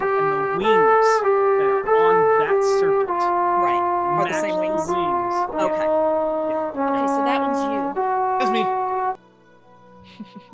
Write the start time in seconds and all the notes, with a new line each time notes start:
0.00 G4
0.63 A4
1.23 G4
1.86 A4
2.47 G4
3.07 F4
4.30 D#4
4.87 F4
5.52 D#4
6.73 C#4
7.95 F#4